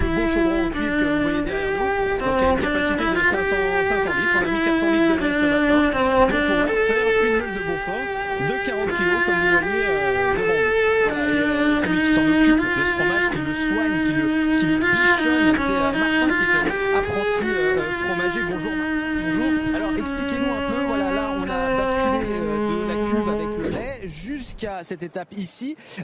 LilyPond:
\new Staff \with { instrumentName = "cello" } { \time 4/4 \tempo 4 = 81 e'4 d'4 g'4 c'8 d'8 | e'16 f'16 g'4 f'8 e'4 d'4 | c'8 d'8 a'4 g'2 | f'4 g'4 a'4 d'4 |
dis'4 f'4 dis'2 | f'8 dis'8 cis'8 dis'8 f'8 g'8 gis'8 fis'8 | f'4 dis'2 cis'4~ | cis'4 c'4 gis2 | }